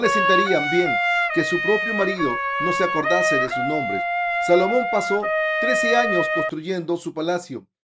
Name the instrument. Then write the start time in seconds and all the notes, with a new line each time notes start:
trumpet
0.02 C#5
0.46 F#5
0.86 F5
1.29 D#5
2.18 C#5
3.03 D#5
3.50 F5
5.22 D#5